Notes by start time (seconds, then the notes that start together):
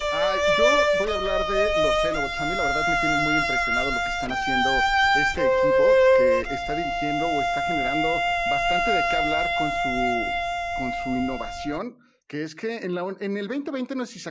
0.00 D5
1.07 D#5
2.14 F5
4.29 G5
5.37 C5
6.44 F5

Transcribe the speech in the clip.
Ah, yo voy a hablar de los Xenobots. A mí la verdad me tiene muy impresionado lo que están haciendo este equipo que está dirigiendo o está generando bastante de qué hablar con su con su innovación, que es que en, la, en el 2020 no sé si se